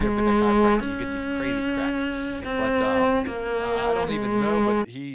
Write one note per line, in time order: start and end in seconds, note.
0.00 0.80 G#3
0.80 2.42 C#4
2.44 3.25 C4
3.27 4.07 A#3
4.07 4.85 G#3